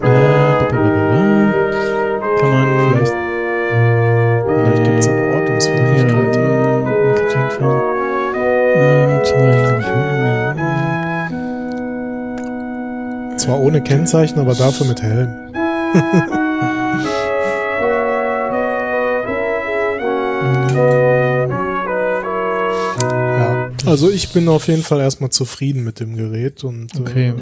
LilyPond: <<
  \new Staff \with { instrumentName = "trumpet" } { \time 4/4 \tempo 4 = 81 gis'4 ais'2 c''4 | d''2 dis''2~ | dis''4~ dis''16 b'4 cis''4 dis''8.~ | dis''16 e''4 fis''4 gis''4 fis''8.~ |
fis''1~ | fis''4 gis''4 fis''4 e''4~ | e''4 dis''4 e''4 fis''4 | dis''4 cis''8 b'8 cis''4 b'4 | }
  \new Staff \with { instrumentName = "horn" } { \time 4/4 dis'4 g'4 ais'4 gis'8 g'8 | f'2 g'2~ | g'16 ais'4 gis'4 fis'4.~ fis'16~ | fis'16 gis'4 a'4 b'4.~ b'16~ |
b'1~ | b'2. cis''4~ | cis''4. b'8 ais'8 gis'8 fis'4~ | fis'4. b'8 ais'4 fis'4 | }
  \new Staff \with { instrumentName = "trombone" } { \time 4/4 b4 dis'2. | ais1~ | ais16 dis'4. e'8 dis'8 cis'8 b8.~ | b4~ b16 cis'8 dis'8 e'4 dis'8.~ |
dis'1~ | dis'4 e'4 fis'4 gis'4 | fis'2 e'4 cis'4 | b4 cis'8 dis'8 e'4 dis'4 | }
  \new Staff \with { instrumentName = "tuba" } { \time 4/4 gis4 dis4 g4 gis4 | ais4 ais,4 dis2~ | dis16 g4 gis4 ais4 b8.~ | b16 gis4 fis4 e4 b8.~ |
b1~ | b4 e'4 dis'4 cis'4 | ais4 b4 cis'4 ais4 | b4 fis2 b,4 | }
>>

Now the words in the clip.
Äh, ba, ba, ba. Kann man. vielleicht vielleicht Nee. gibt's da eine Ordnungswidrigkeit oder so. ähm, ohne Kennzeichen fahren. Ähm, Zwar ohne Kennzeichen, aber dafür mit Helm. Ja, also ich bin auf jeden Fall erstmal zufrieden mit dem Gerät und Okay, äh,